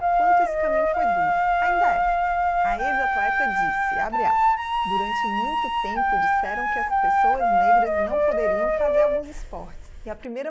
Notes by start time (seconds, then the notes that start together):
0.00 F5
0.46 D#5
0.93 F5
2.78 G5
4.11 A5
4.56 A#5
5.95 G5
6.42 G#5
6.89 G5
7.39 F5
7.85 D#5
8.09 D5
8.31 D#5
8.78 D5